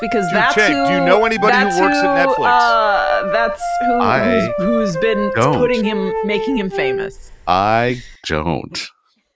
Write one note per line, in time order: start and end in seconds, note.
0.00 1.33 F5
1.35 2.24 G5
2.25 2.67 A5
2.67 3.56 D5
3.58 4.03 F5
4.04 4.48 E5
4.48 4.92 D5
4.93 5.38 C5
5.39 5.82 B4
5.82 6.69 A4
6.69 7.14 G4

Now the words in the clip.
Because Dude, that's Chen, who. do you know anybody who that's works at Netflix? Uh, that's who who's, who's been don't. putting him, making him famous. I don't.